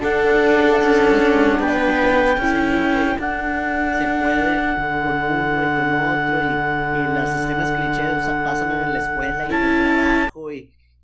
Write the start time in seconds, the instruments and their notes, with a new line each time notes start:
0.00 viola D4 A4, cello D4, clarinet F#5
0.82 cello C#4
1.59 cello B3, viola B4, clarinet G5
2.37 cello C#4, viola E4 A4
3.18 cello D4, viola D4, clarinet F#5
4.77 cello D3
9.49 cello C#4, viola E4, clarinet A5